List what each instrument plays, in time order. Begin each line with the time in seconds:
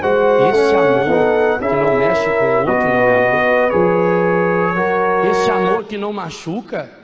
0.00 tuba G#3, trombone F#4, horn C5, trumpet F#5
0.49 tuba A3, trombone C#4, horn C#5
1.05 tuba B3, trombone D#4, horn A4
1.60 tuba C#4, trombone E4, horn G#4, trumpet E5
2.12 horn A#4
2.66 tuba B3, trombone F#4, horn B4, trumpet D#5
3.70 tuba F3, trombone G#4, trumpet C#5
4.74 tuba F#3, trombone F#4, horn A#4